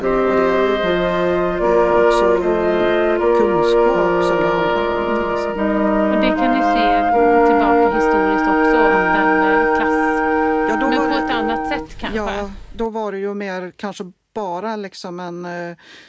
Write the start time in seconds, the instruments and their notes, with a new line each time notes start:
0.00 bassoon C4, clarinet G4, oboe C5, flute D#5
0.82 bassoon F3, clarinet F4
1.58 bassoon A#3, oboe A#4, flute D5
2.39 bassoon A3, oboe C5, flute D#5
3.18 bassoon A#3, oboe A#4, flute D5
3.93 bassoon F3
4.75 bassoon G#3
5.55 bassoon G3, clarinet D#4, flute D#5
6.33 bassoon G#3, oboe C5, flute F5
7.12 bassoon A#3, clarinet D4, oboe A#4
7.89 bassoon D#3, clarinet D#4, flute G5